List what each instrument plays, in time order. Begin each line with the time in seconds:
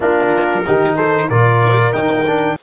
0.00 tuba A#3, trombone D4, horn F4, trumpet A#4
0.66 tuba D#3, trombone D#4, horn G4
0.96 horn A4, trumpet C5
1.28 tuba A#2, trombone F4, horn A#4, trumpet D5
1.92 tuba D#3, trombone D#4, trumpet G5
2.26 trombone D4